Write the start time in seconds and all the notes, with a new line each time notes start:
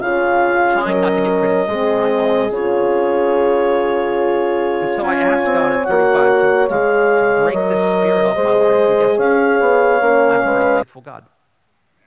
0.00 C#3 C#4 F4 F5
0.85 F#3 A#4 D#5
1.67 G#3 C4 G#4
2.50 C#3 F4 C#5
5.00 C#4 C#5 G#5
5.44 C4
5.84 A#3 F#4 F#5
6.68 G#3 G#4 F5
7.52 F#3 A#4 D#5
8.34 G#3 G#4 C5
9.16 C#4 C#5 F5
9.59 B3
10.00 A#3 C#4
10.44 G#3 B4